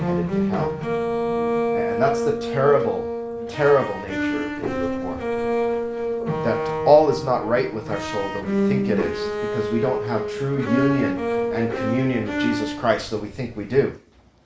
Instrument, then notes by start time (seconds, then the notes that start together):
double bass
0.00 F3
0.28 G3
0.57 D#3
0.81 A#3
3.53 D#4
4.09 D4
4.66 C4
5.19 A#3
6.27 D#3
7.92 D#4
8.43 G3
9.00 G#3
10.65 C#4
11.16 A#3
11.73 C4
12.26 D4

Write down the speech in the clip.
headed to hell. And that's the terrible, terrible nature of being lukewarm that all is not right with our soul though we think it is, because we don't have true union and communion with Jesus Christ though we think we do.